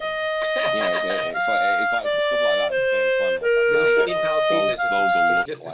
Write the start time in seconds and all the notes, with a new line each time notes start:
0.00 D#5
1.33 F5
2.03 D5
2.70 C5
3.41 A#4
4.07 D#5
4.77 F5